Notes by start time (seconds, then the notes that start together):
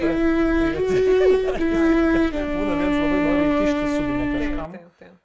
0.00 E4
0.74 F#4
1.58 E4
2.31 D4